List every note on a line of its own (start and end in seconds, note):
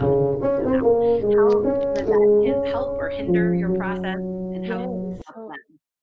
0.00 0.37 C#3
0.41 0.62 C#4
0.65 0.82 C4
0.82 1.21 A#3
1.21 1.62 G#3
1.64 2.04 C#4
2.06 2.45 G#3
2.45 3.27 C#4
3.27 3.66 F3
3.66 5.19 F#3